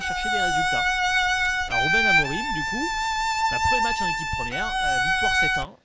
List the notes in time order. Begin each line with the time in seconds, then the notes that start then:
0.00 F#5
1.70 G5
2.24 A5
4.51 F#5